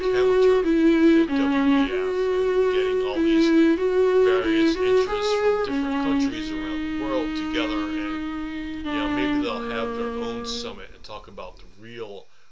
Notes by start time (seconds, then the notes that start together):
0.00 F#4
0.63 E4
1.28 C#4
1.87 F#4
3.15 E4
3.77 F#4
4.43 E4
4.75 F#4
5.07 G#4
5.67 C#4
6.32 D#4
8.84 D4
9.46 A#3